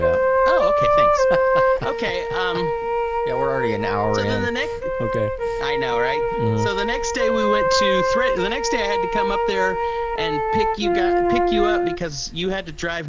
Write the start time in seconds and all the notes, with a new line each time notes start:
0.00 C5
0.59 D5
1.18 C5
1.81 A#4
4.80 C5
5.38 A#4
7.17 C5
8.36 A#4
10.16 A4
10.80 F4